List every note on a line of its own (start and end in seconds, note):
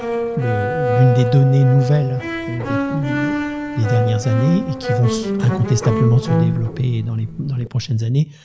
0.00 0.40 A#3
0.40 2.20 B3
2.20 2.60 E4
2.64 3.02 C#4
3.02 3.83 D4
3.83 4.22 B3
4.22 4.82 C4
4.82 5.02 B3
5.02 5.22 A3
5.22 5.42 G3
5.48 5.63 F#3
5.63 5.83 G#3
5.86 6.26 A3
6.26 6.66 E3